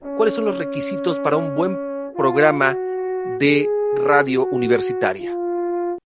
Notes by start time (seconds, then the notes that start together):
0.02 C#4
2.14 F4
2.56 F#4
3.44 G#4
4.27 F#4
5.18 F4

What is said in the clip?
¿cuáles son los requisitos para un buen programa de radio universitaria?